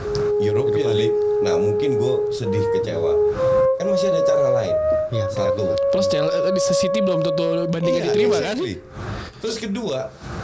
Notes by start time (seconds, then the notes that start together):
0.00 G#4
2.43 A#4
2.91 G#4
3.35 C5
3.77 C#5
4.64 D#5
5.11 C#5
5.34 C5
5.56 C#5
7.80 C5
8.02 G#4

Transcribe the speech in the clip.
European League nah mungkin gue sedih kecewa. Kan masih ada cara lain. Iya, satu. Plus Chelsea City belum tentu bandingnya Iya, diterima kan? exactly. terus kedua